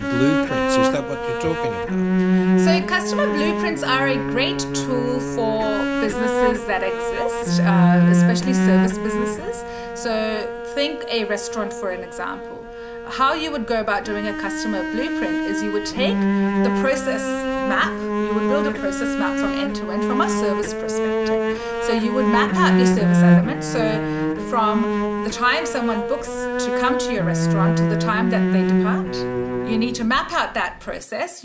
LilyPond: \new Staff \with { instrumentName = "cello" } { \time 4/4 \tempo 4 = 64 cis'8 c'8 ais4 fis4 gis4 | cis2 cis'8 b8 ais4 | f4 fis8 gis8 ais2~ | ais2. dis'4~ |
dis'4 g4 c'4 gis4 | cis'4 gis4 a4 ais8 gis8 | fis8 f8 dis4 gis4 ais4 | b4 e4 fis4 b,4 | }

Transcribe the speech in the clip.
blueprints. Is that what you're talking about? So, customer blueprints are a great tool for businesses that exist, uh, especially service businesses. So, think a restaurant for an example. How you would go about doing a customer blueprint is you would take the process map, you would build a process map from end to end from a service perspective. So, you would map out your service element. So, from the time someone books to come to your restaurant till the time that they depart you need to map out that process.